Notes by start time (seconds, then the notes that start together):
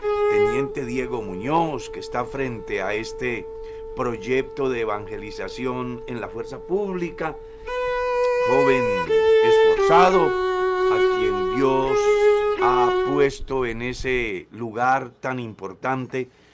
0.00 G#4
0.69 A4
7.67 B4
9.08 A4
9.77 G4
10.10 F#4
11.87 G#4
12.58 F#4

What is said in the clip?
teniente Diego Muñoz, que está frente a este proyecto de evangelización en la fuerza pública, joven esforzado, a quien Dios ha puesto en ese lugar tan importante